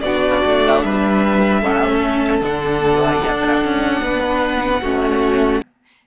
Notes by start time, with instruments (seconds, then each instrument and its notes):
0.00 cello B3, viola D4, violin F#4 D5
0.45 cello A3
0.81 cello G3, violin B4 E5
1.61 cello A3, viola C#4, violin A4
2.41 cello D3, viola D4, violin F#5
3.26 cello D4
3.64 cello C#4
4.01 cello B3, violin B4
4.81 cello A3, viola C#4, violin F#4